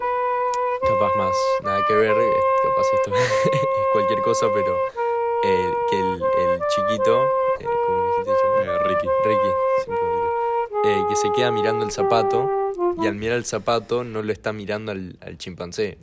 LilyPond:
\new Staff \with { instrumentName = "saxophone" } { \time 4/4 \tempo 4 = 146 b'2 c''2 | d''4 c''2~ c''8 b'8 | c''1 | ais'2. c''4 |
d''4 c''4. ais'4. | c''4 d''4 c''2 | ais'2 gis'2~ | gis'4 g'2 f'8 e'8 | }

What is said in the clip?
capaz más, nada que ver, capaz esto es cualquier cosa, pero eh, que el, el chiquito, eh, ¿cómo me dijiste que llamaba? Eh, Ricky. Ricky, siempre lo digo, eh, que se queda mirando el zapato y al mirar el zapato no lo está mirando al, al chimpancé.